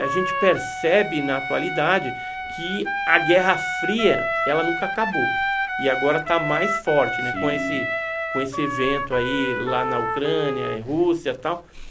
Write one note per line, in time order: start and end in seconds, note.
0.00 0.54 C#5
0.54 2.83 F#5
2.84 3.38 G5
3.38 3.95 F#5
3.97 4.53 E5
4.53 4.82 F#5
4.82 4.96 G5
4.99 5.12 A5
5.12 5.68 G5
5.68 6.25 F#5
6.25 6.82 E5
6.85 7.35 F#5
7.35 8.49 E5
8.52 9.09 C#5
9.10 9.66 B4
9.66 10.23 A4
10.23 10.81 G#4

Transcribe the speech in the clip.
a gente percebe na atualidade que a Guerra Fria ela nunca acabou. E agora está mais forte, né? Com Sim. esse, com esse evento aí lá na Ucrânia, em Rússia e tal.